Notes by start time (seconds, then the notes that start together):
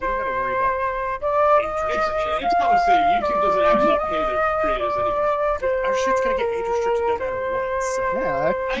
0.00 C5
1.21 D5
1.60 D#5
2.42 F5
3.21 D5
3.98 D#5
4.78 D5
5.61 C5
6.37 A#4
7.19 C5